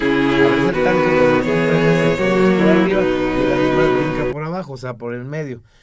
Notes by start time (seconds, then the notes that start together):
0.00 C#3 C#4 E4 G#4
0.72 D#3 B3 F#4 B4
1.41 E3 G#4 C#5
2.18 F#3 A#3 F#4
2.57 E4
2.88 B2 F#3 D#4 B4